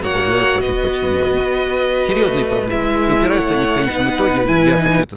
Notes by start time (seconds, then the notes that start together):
0.00 A#3 F#4 C#5 F#5
0.60 B3 B4 D#5
2.10 A3
2.69 G#3 E4 E5
3.27 A3 C#5 F#5
3.86 B3 D#4 B4
4.47 E3 E4 G#5
4.76 D#4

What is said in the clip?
добавляю, прожить почти невозможно. Серьезные проблемы. И упираются они в конечном итоге, я хочу это